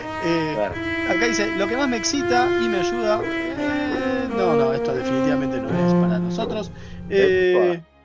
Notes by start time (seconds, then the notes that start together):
0.00 D#4
0.72 E4
2.13 F4
3.21 E4
3.56 D4
3.94 C4
4.29 A#3
4.97 C4
5.70 F3